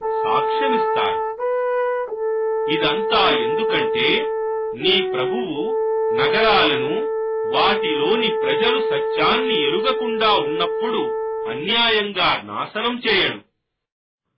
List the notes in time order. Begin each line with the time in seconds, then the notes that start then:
0.01 A4
1.38 B4
2.08 A4
4.80 F#4
5.54 A4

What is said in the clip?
సాక్ష్యమిస్తారు. ఇదంతా ఎందుకంటే నీ ప్రభువు నగరాలను వాటిలోని ప్రజలు సత్యాన్ని ఎరుగకుండా ఉన్నప్పుడు అన్యాయంగా నాశనం చేయడు.